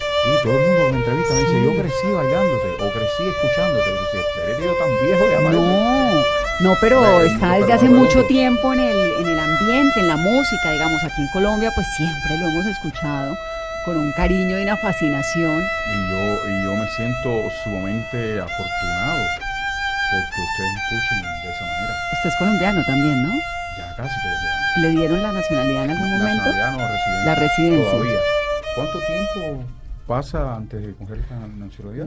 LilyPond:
\new Staff \with { instrumentName = "violin" } { \time 4/4 \tempo 4 = 65 d''8 c''8 ais'4 c''4 d''4~ | d''4 c''4 d''4 e''4 | c''4 d''4 e''4 f''4 | g''2 e''2~ |
e''1 | f''4 g''4 a''8 g''8 f''4~ | f''2 g''4 dis''4 | g''4 f''4 d''4 dis''4 | }